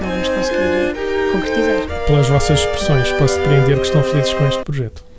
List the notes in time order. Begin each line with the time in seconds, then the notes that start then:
0.00 C4 D#4 C5 G#5
0.49 D4 F4
0.92 D#4 G4 A#4 G5
1.42 A4 C5
1.86 A#3 A#4 D5 F5
2.34 G#4
2.79 B3 G4 G5
3.24 F5
3.71 C4 C5 D#5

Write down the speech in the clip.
não vamos conseguir eh, concretizar. Pelas vossas expressões, posso depreender que estão felizes com este projeto.